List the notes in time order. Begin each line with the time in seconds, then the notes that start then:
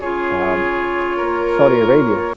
0.00 C#3 F4 G#4 C#5
1.16 A#3 A#4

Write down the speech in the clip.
um, Saudi Arabia